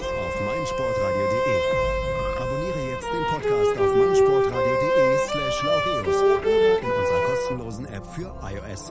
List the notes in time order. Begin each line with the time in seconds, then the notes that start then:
0.00 C5
3.01 A#4
3.42 G#4
3.78 G4
4.53 C5
5.28 D5
6.04 G4
6.43 A4
6.83 B4